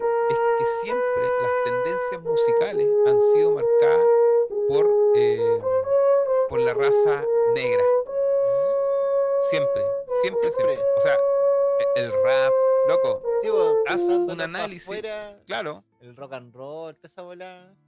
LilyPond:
\new Staff \with { instrumentName = "horn" } { \time 4/4 \tempo 4 = 134 ais'2 b'2~ | b'4 ais'4 gis'2 | ais'2 gis'2 | ais'8 c''8 cis''4 c''8 ais'8 gis'4 |
ais'4 b'4 cis''2~ | cis''2~ cis''8 b'8 ais'8 c''8 | cis''2. c''4~ | c''4. ais'8 a'4 f'4 | }